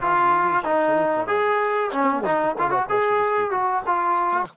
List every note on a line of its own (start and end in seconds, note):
0.01 0.64 F4
0.64 1.27 D#4
1.27 1.91 G#4
1.91 2.23 C#4
2.23 2.55 D#4
2.58 2.70 F4
2.70 2.86 F#4
2.89 3.50 G#4
3.50 3.82 F#4
3.86 4.46 F4